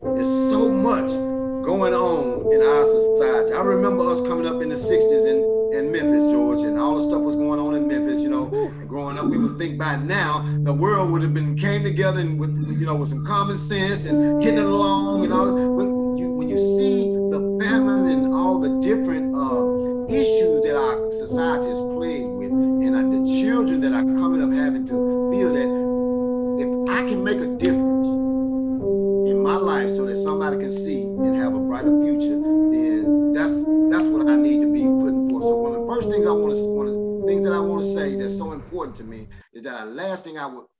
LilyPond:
\new Staff \with { instrumentName = "tuba" } { \time 4/4 \tempo 4 = 50 c'4. b8 a4 b4 | a4 d'2 d4~ | d2.~ d8. d'16~ | d'8. b4 g4 c'4~ c'16~ |
c'16 b8 a4 b4 c'4~ c'16~ | c'8. b2~ b16 c'4 | g2 c'8 d'8 dis'8 d'8 | dis'8 d'8 c'8 ais8 gis4 g4 | }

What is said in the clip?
There's so much going on in our society. I remember us coming up in the 60s in, in Memphis, George, and all the stuff was going on in Memphis, you know, and growing up, we would think by now the world would have been came together and with, you know, with some common sense and getting yeah. along and all that. But you, when you see the famine and all the different uh, issues that our society is plagued with, and uh, the mm-hmm. children that are coming up having to feel that if I can make a difference in my life so that somebody can see and have a brighter future, then that's that's what I need to be putting forth. So one of the first things I want to one of the things that I want to say that's so important to me is that the last thing I would